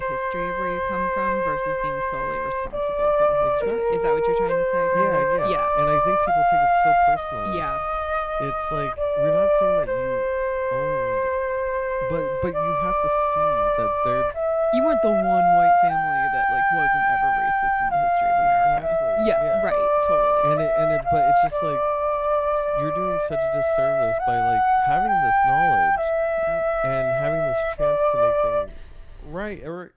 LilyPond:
\new Staff \with { instrumentName = "flute" } { \time 4/4 \tempo 4 = 67 c''2. d''4 | ais'4 c''4 d''4 f''4 | dis''2 d''4 c''4~ | c''2 d''2 |
e''4 f''8. g''2~ g''16 | f''4 e''4 d''4 e''8 f''8 | d''2 e''4 fis''4 | g''4 e''2 d''4 | }